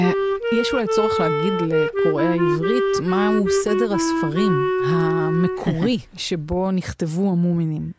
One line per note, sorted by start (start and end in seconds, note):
0.00 0.40 G4
0.40 0.83 A#4
0.84 1.68 A4
1.68 1.90 A#4
1.93 2.14 G4
2.14 2.35 E4
2.35 2.57 F4
2.59 3.03 G4
3.04 3.42 F#4
3.42 3.64 G4
3.64 3.86 F#4
3.88 4.32 E4
4.32 5.62 F#4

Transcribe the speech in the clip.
יש אולי צורך להגיד לקוראי העברית מהו סדר הספרים המקורי שבו נכתבו המומינים.